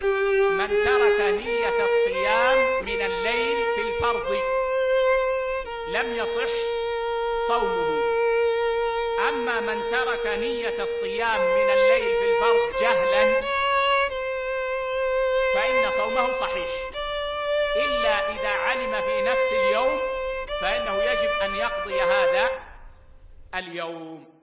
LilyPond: \new Staff \with { instrumentName = "violin" } { \time 4/4 \tempo 4 = 85 g'4 gis'4 ais'4 c''4 | ais'2 c''2 | ais'1~ | ais'1 |
c''4 ais'4 c''4 cis''4 | c''1 | d''2 c''2~ | c''4 d''2 c''4 | }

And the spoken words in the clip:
من ترك نية الصيام من الليل في الفرض لم يصح صومه. أما من ترك نية الصيام من الليل في الفرض جهلا فإن صومه صحيح. إلا إذا علم في نفس اليوم فإنه يجب أن يقضي هذا اليوم